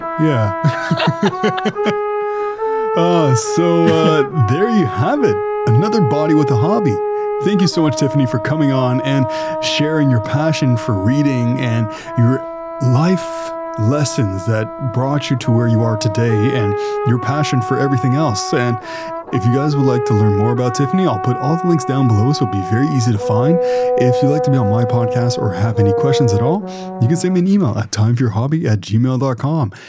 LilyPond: \new Staff \with { instrumentName = "trombone" } { \time 4/4 \tempo 4 = 70 e'4. fis'8 gis'4 a'4 | gis'4 fis'4 gis'2~ | gis'4 dis'2.~ | dis'2 e'2~ |
e'2 dis'4 gis'4 | fis'2 e'8 fis'8 gis'4 | fis'2. b4~ | b2 ais4 fis4 | }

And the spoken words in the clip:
Yeah. uh, so uh, there you have it. Another body with a hobby. Thank you so much, Tiffany, for coming on and sharing your passion for reading and your life lessons that brought you to where you are today and your passion for everything else. And if you guys would like to learn more about Tiffany, I'll put all the links down below so it'll be very easy to find. If you'd like to be on my podcast or have any questions at all, you can send me an email at timeforyourhobby at gmail.com.